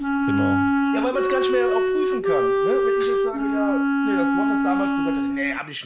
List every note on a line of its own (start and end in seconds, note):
0.00 1.11 C#4
1.12 2.21 F#4
2.21 3.32 G4
3.32 5.55 C#4